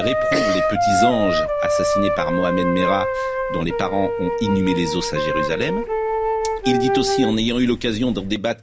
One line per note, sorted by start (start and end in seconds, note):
0.00 0.73 D#5
0.74 1.10 F5
1.10 1.46 D#5
1.47 2.17 D5
2.17 3.63 C5
3.68 5.14 A#4
5.14 5.48 C5
5.48 5.85 A#4
5.87 6.61 A4
6.62 7.35 G4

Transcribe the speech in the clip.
réprouve les petits anges assassinés par Mohamed Merah, dont les parents ont inhumé les os à Jérusalem. Il dit aussi, en ayant eu l'occasion d'en débattre